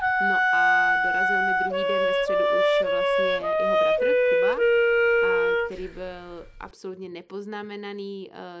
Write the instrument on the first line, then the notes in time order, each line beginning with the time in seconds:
clarinet
0.00 F#5
1.70 C#5
2.27 D5
2.83 C#5
3.41 D#5
3.98 B4
4.57 A#4